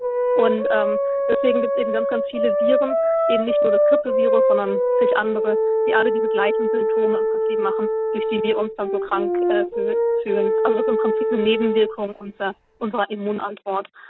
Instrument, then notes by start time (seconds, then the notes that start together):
horn
0.00 B4
0.58 C#5
2.33 D5
2.88 E5
3.47 D5
4.05 C5
4.63 B4
5.22 A4
8.79 G4
9.12 F4
9.72 A#4
10.25 A4